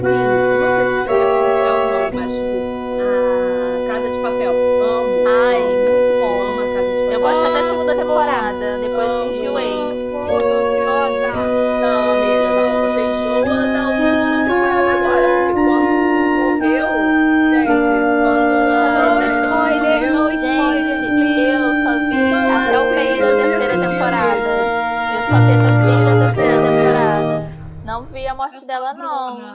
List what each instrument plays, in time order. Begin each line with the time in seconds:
0.00 tuba B3, saxophone F#4, violin B4, clarinet F#5
1.05 tuba A#3, saxophone G4, violin C#5, clarinet E5
2.10 tuba B3, saxophone F#4, violin B4, clarinet D#5
10.27 tuba A#3, clarinet C#5, violin C#5
11.32 tuba B3, violin B4, clarinet D#5
13.41 tuba C4, violin D#5, clarinet G#5
13.94 saxophone D#4
14.47 tuba C#4, saxophone F4, violin C#5
15.04 violin B4
15.53 tuba D4, violin A#4, clarinet A#5
16.58 tuba D#4, saxophone D#4, clarinet G5
17.64 tuba A#3, saxophone D4, clarinet F5
20.00 tuba D#4, saxophone D#4, clarinet G5
21.08 tuba D4
22.11 tuba C4, violin C5
22.65 tuba A#3
23.16 tuba G#3, clarinet F5
23.71 tuba F3
24.18 tuba A#3, violin A#4
25.24 tuba A#2, saxophone D4
25.81 violin G#4
26.34 tuba D#3, saxophone A#3, violin G4, clarinet D#5